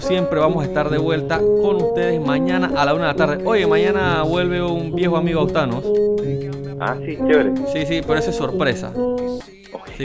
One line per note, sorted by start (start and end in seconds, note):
0.02 0.46 C#4
0.46 0.89 F#3
0.89 1.34 C#3
1.34 1.79 G#3
1.79 2.23 A#3
2.23 2.68 C4
2.69 3.14 C#4
3.15 3.59 F#3
3.59 4.02 G#3
4.02 4.91 C#3
4.92 5.37 F3
5.38 5.82 F#3
5.82 6.23 G#3
6.23 7.13 C#3
7.19 7.59 C4
7.59 8.04 C#4
8.08 8.51 A#3
8.51 8.95 F#3
8.95 9.39 B3